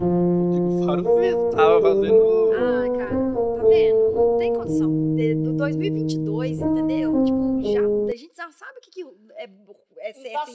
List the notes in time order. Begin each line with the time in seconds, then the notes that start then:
0.00 F3
1.03 A#3
1.55 A3
1.81 G3
2.07 A3
2.57 B3
3.10 C4
3.34 A#3
3.61 A3
4.15 A#3
4.64 D#3
6.61 D#4
7.12 C4
7.63 G#3